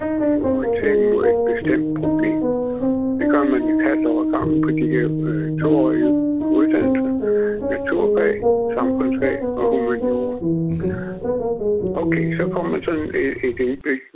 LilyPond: \new Staff \with { instrumentName = "tuba" } { \time 4/4 \tempo 4 = 150 dis'8 d'8 c'8 ais8 gis4 ais4 | dis4 dis'4 b4 c'4 | d'4 dis'2 dis4~ | dis2 dis'4 d'4 |
dis'4 c'4 gis4 cis'4 | gis4 ais4 c'4 cis'8 b8 | ais4 b4 e4 fis4 | b8 ais8 gis8 fis8 e4 fis4 | }